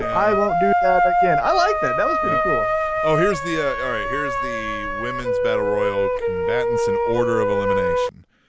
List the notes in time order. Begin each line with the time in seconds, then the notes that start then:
0.00 D#5
0.48 F5
1.42 D#5
3.31 C#5
5.23 B4
6.19 A#4
7.13 B4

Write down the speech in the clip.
Yeah. I won't do that again." I like that. That was pretty Yep. cool. Oh, here's the. Uh, all right, here's the women's battle royal combatants in order of elimination.